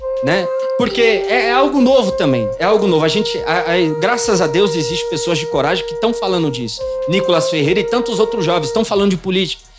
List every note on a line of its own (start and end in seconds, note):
0.00 0.87 C5
0.87 1.74 G4
1.74 2.59 C5
2.59 6.72 A#4
6.77 7.59 C5
7.59 8.90 A#4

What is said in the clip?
né? Porque é, é algo novo também, é algo novo. A gente, a- a- graças a Deus, existe pessoas de coragem que estão falando disso. Nicolas Ferreira e tantos outros jovens estão falando de política,